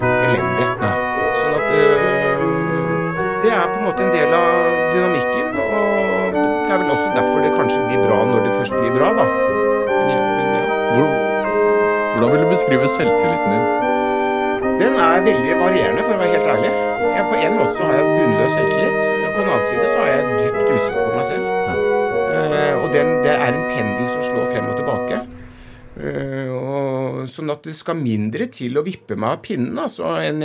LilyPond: <<
  \new Staff \with { instrumentName = "trumpet" } { \time 4/4 \tempo 4 = 76 b'8 cis''8 dis''4 e''8 dis''8 cis''4~ | cis''4 dis''2 e''4 | fis''4 g''2 dis''4~ | dis''8 g''2 c''4 f''8~ |
f''4. g''4 dis''4.~ | dis''8 f''2 dis''4.~ | dis''2 e''8 fis''4.~ | fis''8 dis''2.~ dis''8 | }
  \new Staff \with { instrumentName = "horn" } { \time 4/4 fis'4 b'2. | ais'4 b'2 a'4~ | a'4 g'4 b'4 g'8 c''8~ | c''4 ais'4. gis'4 c''8~ |
c''8 ais'8 gis'8 g'2~ g'8~ | g'8 c''4 ais'8 gis'8 g'4 ais'8~ | ais'8 b'8 cis''8 gis'8 b'8 cis''8 ais'8 b'8 | cis''8 ais'8 b'2. | }
  \new Staff \with { instrumentName = "trombone" } { \time 4/4 dis'8 e'8 fis'4 gis'2 | fis'2. e'4 | d'2. c'4~ | c'8 d'4 dis'2~ dis'8 |
c'8 d'2 dis'4.~ | dis'4. d'4 dis'4.~ | dis'8 gis'2 fis'4.~ | fis'1 | }
  \new Staff \with { instrumentName = "tuba" } { \time 4/4 b,4 b8 ais8 gis8 fis8 e4 | fis4 b2 cis'4 | d'4 b4 g4 c'8 ais8 | gis8 g2 gis4 a8~ |
a8 ais4 b4 c'4. | ais8 gis4 ais4 dis4 g8~ | g8 gis8 ais8 b8 gis8 ais8 fis8 gis8 | ais8 fis8 b2. | }
>>